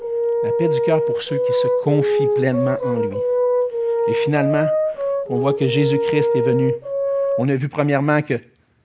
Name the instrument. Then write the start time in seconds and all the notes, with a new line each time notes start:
horn
0.00 A#4
1.26 B4
1.84 G#4
2.50 C#5
2.79 B4
2.94 A#4
3.12 B4
3.70 A#4
4.32 D#5
4.95 C#5
5.26 G#4
5.57 A#4
6.82 C#5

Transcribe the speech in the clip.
La paix du cœur pour ceux qui se confient pleinement en lui. Et finalement, on voit que Jésus-Christ est venu. On a vu premièrement qu'il